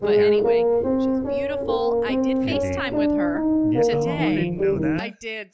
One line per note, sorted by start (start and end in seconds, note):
0.01 0.43 G#3
0.44 0.83 A#3
0.83 1.24 C4
1.24 1.66 C#4
1.68 2.07 A#3
2.07 2.49 C4
2.50 2.92 C#4
2.93 3.34 D4
3.34 3.75 D#4
3.75 4.16 A#3
4.16 4.36 D#3
4.36 4.57 F3
4.58 4.75 G3
4.75 4.96 D#3